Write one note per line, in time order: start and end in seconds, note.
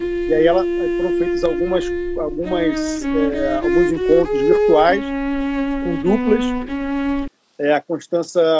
0.00 2.39 F4
2.45 3.02 D#4
3.02 3.32 C#4
3.33 3.61 D#4
3.61 3.92 F4
3.95 4.24 F#4
4.24 4.85 G#4
4.86 6.05 C#4
6.05 6.66 B3
6.68 7.28 C#4